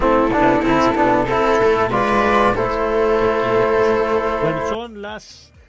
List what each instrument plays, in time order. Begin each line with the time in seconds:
0.00 cello A3, trombone C4, viola E4, flute A4
0.32 cello B3, trombone D4
0.61 cello C4, trombone E4
0.95 cello B3, trombone D4
1.24 cello C4, trombone E4, viola A4
1.62 cello A3
1.90 cello G#3, trombone F4, viola B4, flute D5
2.55 cello A3, trombone E4, viola A4, flute C5